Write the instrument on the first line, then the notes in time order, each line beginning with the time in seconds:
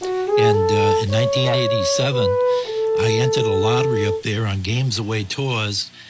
horn
0.01 F#4
0.27 G#4
0.53 A4
1.08 C#5
2.11 B4
2.65 A4